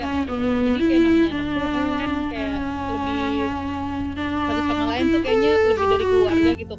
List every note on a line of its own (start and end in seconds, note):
0.00 0.26 C#4
0.28 0.79 B3
0.79 1.30 E4
1.30 2.34 D4
2.34 4.16 C#4
4.16 4.95 D4
4.98 5.25 E4
5.27 5.77 A4
5.77 6.00 G4
6.00 6.26 F#4
6.29 6.55 E4